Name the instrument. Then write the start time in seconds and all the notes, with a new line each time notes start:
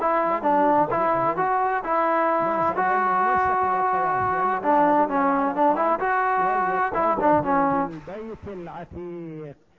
trombone
0.00 E4
0.42 D4
0.90 E4
1.36 F#4
1.84 E4
2.75 F#4
4.62 D4
5.08 C#4
5.55 D4
5.76 E4
5.99 F#4
6.94 E4
7.20 D4
7.43 C#4